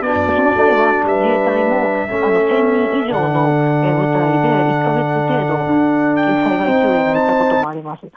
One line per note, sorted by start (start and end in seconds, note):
0.00 0.51 B3
0.00 2.08 D4
0.00 1.06 F#4
0.00 1.03 D5
0.55 1.03 A3
1.03 2.04 G3
1.03 2.08 B4
1.03 3.10 E5
2.08 3.11 A3
2.08 3.07 C#4
2.08 6.64 A4
3.07 5.65 D3
3.07 6.63 D4
3.07 6.16 F#5
5.66 6.65 D4
6.16 7.14 G5
6.64 7.64 C4
6.64 7.64 D#4
6.64 7.64 C5
7.14 7.64 A5